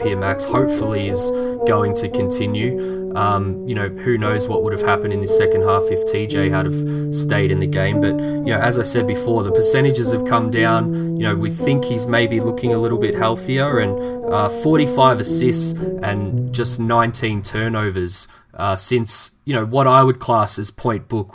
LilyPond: \new Staff \with { instrumentName = "tuba" } { \time 4/4 \tempo 4 = 114 b8 cis'8 d'8 cis'8 b4 ais4 | b4 fis2. | b8 a8 gis4 a2 | d2. d'4 |
cis'4 b4 a4 b4 | e2 b4 cis'8 b8 | ais8 gis8 fis4 b4 ais4 | b4 e4 fis4 b,4 | }